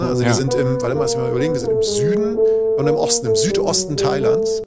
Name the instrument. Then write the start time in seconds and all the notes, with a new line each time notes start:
tuba
0.00 B2
0.47 B3
0.95 A#3
1.37 B3
1.63 A3
1.86 G#3
2.35 A3
2.82 A#3
3.24 A3
3.49 G3
3.69 F#3
3.96 G3
4.20 A3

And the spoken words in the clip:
Ne? Also ja. wir sind im, warte mal, lass mich mal überlegen, wir sind im Süden und im Osten, im Südosten Thailands.